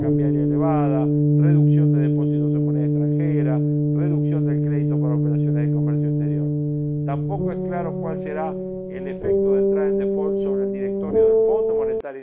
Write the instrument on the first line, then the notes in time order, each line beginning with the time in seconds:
tuba
0.00 D3
7.37 F#3
9.23 G3
11.11 A3